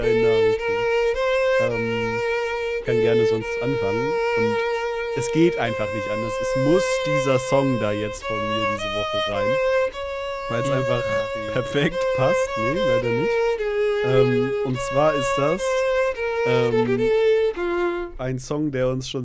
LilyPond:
\new Staff \with { instrumentName = "violin" } { \time 4/4 \tempo 4 = 106 a'4 ais'4 c''4 ais'4~ | ais'4 a'4 ais'2~ | ais'2 c''2~ | c''2~ c''8 cis''4 dis''8~ |
dis''8 c''4 cis''2~ cis''8~ | cis''4 c''4 cis''8 c''8 ais'4 | gis'2 cis''4. c''8~ | c''8 ais'4 a'16 g'16 a'4 f'4 | }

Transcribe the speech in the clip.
einen Namen kriegen. Ähm, kann gerne sonst anfangen und es geht einfach nicht anders. Es muss dieser Song da jetzt von mir diese Woche rein, weil es einfach Marie. perfekt passt. Nee, leider nicht. Ähm, und zwar ist das ähm, ein Song, der uns schon